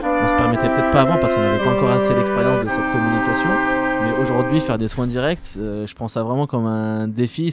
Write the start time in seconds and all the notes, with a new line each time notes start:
0.00 B3 D4 D5 F5
0.51 C4 E4 G4 E5
1.05 F4 C5
1.57 G3 G4 D5
2.14 B4
2.65 C3 D#4 G4 C5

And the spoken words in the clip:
On se permettait peut-être pas avant parce qu'on n'avait pas encore assez l'expérience de cette communication. Mais aujourd'hui faire des soins directs euh, je prends ça vraiment comme un défi.